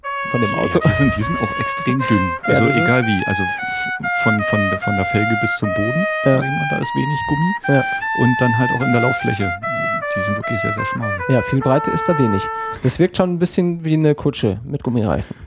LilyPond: \new Staff \with { instrumentName = "trumpet" } { \time 4/4 \tempo 4 = 150 cis''2 dis''4 cis''4~ | cis''4 c''4 f''4. g''8 | gis''4 fis''4 f''4 dis''4 | f''2 dis''2 |
g''4 ais''2 g''4 | a''2 f''4 g''8 f''8 | e''4 d''4 e''4 c''8 d''8 | b'4 a'2. | }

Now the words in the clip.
von dem Die, Auto. ja, die, sind, die sind auch extrem dünn. Ja, Also ist- egal wie. Also von, von, der- von der Felge bis zum Boden, Ja. sag ich mal, da ist wenig Gummi. Ja. Und dann halt auch in der Lauffläche. Die sind wirklich sehr, sehr schmal. Ja, viel Breite ist da wenig. Das wirkt schon ein bisschen wie eine Kutsche mit Gummireifen.